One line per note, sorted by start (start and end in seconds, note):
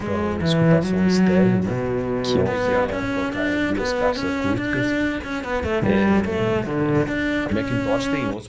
0.00 0.40 G#3
0.41 0.82 E3
0.82 1.66 F#3
1.67 2.46 B2
2.46 2.88 B3
2.91 3.33 C#4
3.33 3.75 D4
3.77 4.16 B3
4.16 4.57 C#4
4.57 5.20 D4
5.23 5.44 C#4
5.44 5.63 B3
5.63 5.82 A3
5.82 6.24 G3
6.24 6.65 A3
6.65 7.07 D3
7.07 7.48 D4
7.52 8.34 C#4